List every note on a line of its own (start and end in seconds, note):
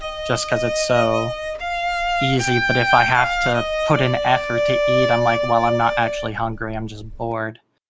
0.00 1.58 D#5
1.60 2.38 F5
2.38 3.14 G5
3.14 3.54 F5
3.54 3.93 D#5
3.94 6.31 D5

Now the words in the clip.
just because it's so easy. But if I have to put an effort to eat, I'm like, well, I'm not actually hungry. I'm just bored.